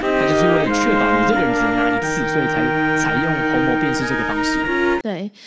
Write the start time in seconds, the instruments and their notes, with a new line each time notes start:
0.00 cello C4, viola D#4, trumpet G4, clarinet D#5
0.31 cello A#3
0.65 cello G#3, trumpet C5, clarinet F5
1.32 viola D4, trumpet A#4
1.39 cello A#3
2.01 cello D#3, viola D#4, clarinet G5
3.99 cello D#4, clarinet G#5
4.34 clarinet A#5
4.66 cello C#4, viola F4